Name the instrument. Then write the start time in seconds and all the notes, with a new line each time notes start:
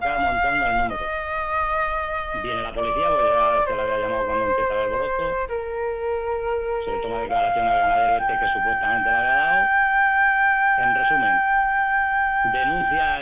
flute
0.00 F5
0.88 D#5
2.76 D5
3.66 C5
5.48 A#4
7.28 F5
8.19 G5